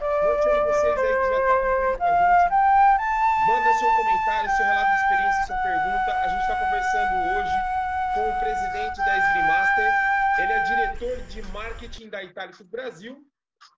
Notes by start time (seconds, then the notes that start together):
0.00 D5
0.96 C5
1.99 F5
2.50 G5
2.97 A5
4.46 G5
5.48 F#5
8.97 G5